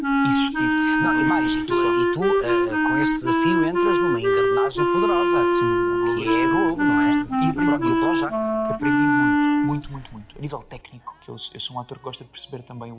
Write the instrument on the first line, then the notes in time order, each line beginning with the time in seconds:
clarinet
0.00 C#4
0.52 D#4
1.66 F4
2.18 G4
2.44 F4
2.68 D#4
3.23 E4
3.71 F4
4.20 G4
4.75 F4
6.22 E4
6.74 D4
7.28 C4
7.53 D4
7.78 E4
8.27 A3
8.79 D4